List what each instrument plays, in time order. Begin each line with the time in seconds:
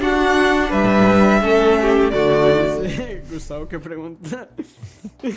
0.00 viola D4, cello D4, violin F#4 F#5
0.69 cello G3, violin B4 E5
1.41 cello A3, viola C#4, violin A4
1.81 violin G4
2.10 cello D3, viola A3, violin F#4 D5